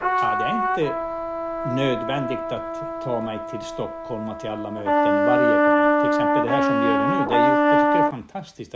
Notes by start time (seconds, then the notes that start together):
0.01 F#4
0.81 E4
4.85 D4
6.46 C#4
7.32 D4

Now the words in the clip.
ja, det är inte nödvändigt att ta mig till Stockholm och till alla möten varje gång. Till exempel det här som vi gör nu, det är ju, jag tycker det är fantastiskt